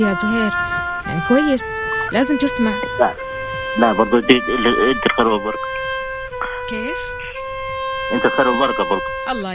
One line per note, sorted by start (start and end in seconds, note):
0.00 1.02 F4
1.02 1.55 G4
1.58 2.11 A4
2.11 3.16 B4
3.17 4.21 C5
4.21 5.26 D5
5.26 6.31 C5
6.31 7.34 B4
7.34 9.44 C5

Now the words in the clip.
يا زهير. يعني كويس. لازم تسمع. لا لا برضو انت انت الخير والبركة. كيف؟ انت الخير والبركة برضو. الله